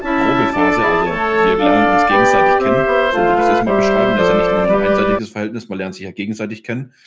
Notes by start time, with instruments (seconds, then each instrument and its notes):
0.00 bassoon C#4, clarinet E4, oboe E5, flute A5
0.52 bassoon D4, clarinet A4, oboe D5
0.80 bassoon E4, clarinet G#4
1.05 bassoon A3, clarinet A4, oboe C#5
1.56 bassoon D4, oboe D5, flute F5
2.09 bassoon B3, clarinet G4, flute G5
2.58 bassoon C4, oboe C5, flute E5
2.87 bassoon B3
3.11 bassoon A3, clarinet F4, flute F5
3.37 oboe B4
3.65 bassoon G3, clarinet G4, oboe C5, flute E5
4.15 bassoon F3, clarinet A4, flute D5
4.66 bassoon G3, clarinet G4, oboe B4